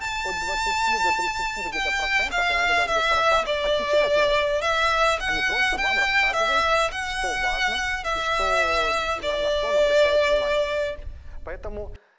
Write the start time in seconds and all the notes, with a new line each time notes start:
0.00 A5
1.72 G5
2.31 F5
2.87 E5
3.46 D5
4.61 E5
5.19 F#5
5.77 G5
6.33 E5
6.91 F#5
8.03 E5
9.22 D5